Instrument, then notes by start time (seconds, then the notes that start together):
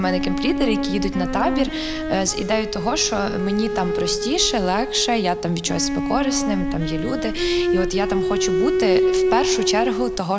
viola
0.00 C#4
1.12 C4
1.67 D#4
2.27 G#4
5.66 C#4
6.79 D#4
7.36 F4
7.92 F#4